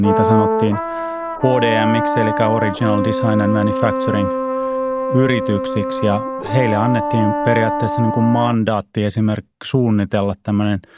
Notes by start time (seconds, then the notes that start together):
0.02 A3
0.71 E4
1.40 D4
2.78 C4
6.47 D4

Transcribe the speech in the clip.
Niitä sanottiin ODMiksi, eli Original Design and Manufacturing– yrityksiksi ja heille annettiin periaatteessa niin kuin mandaatti esimerkiksi suunnitella tämmöinen